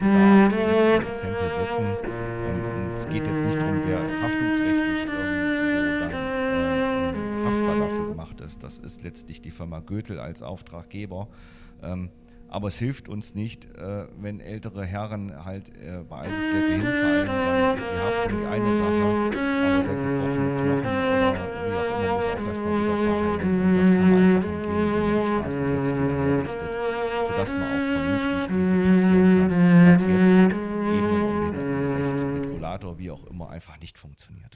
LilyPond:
\new Staff \with { instrumentName = "cello" } { \time 4/4 \tempo 4 = 59 g8 a8 ais4 ais,4 dis4 | dis'4 d'4 c'4 gis4 | ais1~ | ais1 |
dis'8 d'8 c'8 ais8 gis4 cis'8 cis8~ | cis8 c'8 ais4 gis4 fis4 | gis4 cis4 ais4 cis'4 | fis4 f8 fis8 gis4 cis4 | }